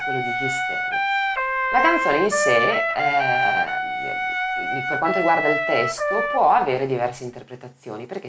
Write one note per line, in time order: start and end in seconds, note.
0.00 0.91 F#5
0.91 1.36 G5
1.36 2.28 C5
2.30 2.72 D5
2.72 2.95 E5
2.98 3.20 F5
3.20 3.65 G5
3.66 5.04 F#5
5.04 5.95 E5
5.97 6.43 D5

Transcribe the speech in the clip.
quello di Hysteria. La canzone in sé, eh, per quanto riguarda il testo, può avere diverse interpretazioni, perché